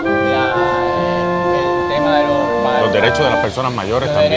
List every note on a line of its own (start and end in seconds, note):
0.00 0.51 E4
0.00 0.51 G4
0.00 1.92 C5
0.00 0.55 G5
0.51 2.92 F4
0.51 0.93 F4
0.51 2.97 A5
0.95 1.44 F3
1.44 1.94 F4
1.95 2.45 D4
1.95 3.46 D5
2.45 3.46 A#3
2.96 3.21 E4
2.96 3.46 G5
3.21 3.46 D4